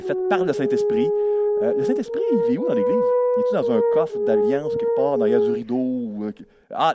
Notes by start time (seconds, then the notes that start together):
0.00 F#4
0.50 G#4
2.05 A#4
2.56 B4
3.58 A#4
4.09 G#4
4.61 A#4
5.11 G#4